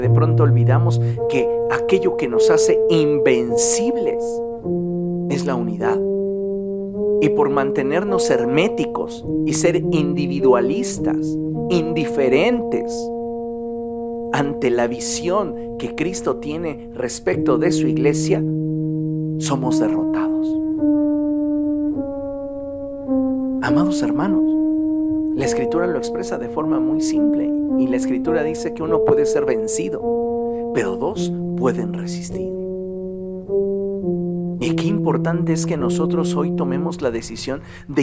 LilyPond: \new Staff \with { instrumentName = "tuba" } { \time 4/4 \tempo 4 = 52 ais,4 ais4 a4 ais4 | f4 g4 gis4 ais4 | dis8 f8 g8 dis8 ais2~ | ais2. dis4~ |
dis4 dis'4 d'4 cis'4 | c'8 d'8 dis'4 ais4 dis'8 d'8 | c'8 ais8 a4 ais4 f4 | fis4 g8 f8 e4 f4 | }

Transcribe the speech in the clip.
de pronto olvidamos que aquello que nos hace invencibles es la unidad. Y por mantenernos herméticos y ser individualistas, indiferentes ante la visión que Cristo tiene respecto de su iglesia, somos derrotados. Amados hermanos, la escritura lo expresa de forma muy simple y la escritura dice que uno puede ser vencido, pero dos pueden resistir. Y qué importante es que nosotros hoy tomemos la decisión de